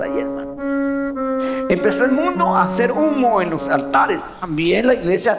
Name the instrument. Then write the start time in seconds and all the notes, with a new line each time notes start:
bassoon
0.00 C#3
0.55 C#4
1.14 C4
1.75 C#4
2.34 F#3
2.92 G#3
3.54 C#3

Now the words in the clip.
ahí, hermano. Empezó el mundo a hacer humo en los altares. También la iglesia